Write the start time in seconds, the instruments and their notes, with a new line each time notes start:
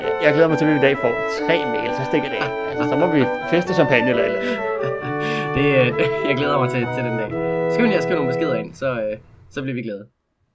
0.00 tuba A3, trombone A4, horn C5, trumpet F#5
0.47 tuba B3, trombone D4, horn B4, trumpet G5
0.91 tuba C#4, trombone E4, horn A4, trumpet E5
1.37 tuba D4, trombone D4, trumpet F#5
1.82 tuba B3, horn B4, trumpet G5
2.25 tuba C#4, trombone E4, horn A4
2.73 trombone D4, tuba D4, trumpet F#5
3.18 tuba B3, horn B4, trumpet G5
3.39 trombone E4, horn C#5
3.65 tuba F#3, trombone F#4, horn D5, trumpet A5
3.89 trombone D4
4.11 tuba G3, trombone B4, trumpet E5
4.33 horn B4
4.56 tuba A3, trombone A4, horn C#5
4.77 trombone G4, trumpet D5
5.00 tuba D3, trombone F#4, horn A4
5.89 tuba A3, trombone E4, trumpet E5
6.15 horn G4
6.38 tuba B3, horn F#4, trumpet F#5
6.81 tuba B2, trombone D#4, horn B4
7.06 horn A4
7.27 tuba E3, trombone B3, horn G#4, trumpet E5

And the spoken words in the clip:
Jeg- glæder mig til, at vi i dag får tre mail, så stikker det af. Altså, så må vi feste champagne eller eller andet. det, øh, jeg glæder mig til, til den dag. Skriv jer skriv nogle beskeder ind, så, øh, så bliver vi glade.